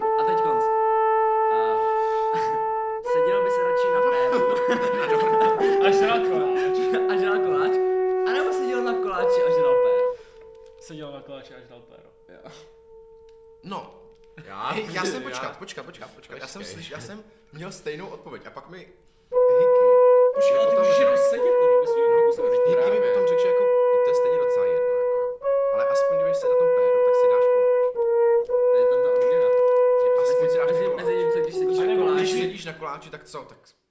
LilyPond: \new Staff \with { instrumentName = "horn" } { \time 4/4 \tempo 4 = 59 a'2. b'4~ | b'4 a'8 g'8 fis'2~ | fis'4 b'4 a'2~ | a'1~ |
a'2. b'4 | cis''4 b'8 ais'8 b'2~ | b'4 cis''4 b'4. ais'8 | b'2~ b'8 ais'8 fis'4 | }